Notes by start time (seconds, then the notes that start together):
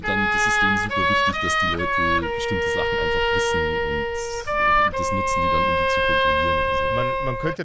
0.03 G#4
0.89 C#5
1.33 D#5
1.78 C#5
2.21 A#4
4.46 D5
4.92 C5